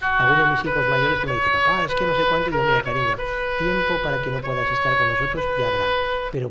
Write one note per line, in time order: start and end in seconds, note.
0.01 0.64 F#4
0.65 1.26 B4
1.26 1.88 C#5
1.88 2.51 B4
2.51 2.82 A#4
2.84 3.16 C#5
3.18 4.42 B4
4.42 5.36 C#5
5.36 6.31 B4